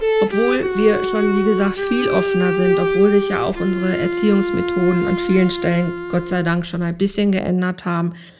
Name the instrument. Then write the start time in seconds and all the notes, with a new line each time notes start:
violin
0.00 A4
0.30 G4
0.61 F#4
1.76 G4
3.55 F4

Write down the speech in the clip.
obwohl wir schon, wie gesagt, viel offener sind, obwohl sich ja auch unsere Erziehungsmethoden an vielen Stellen, Gott sei Dank, schon ein bisschen geändert haben.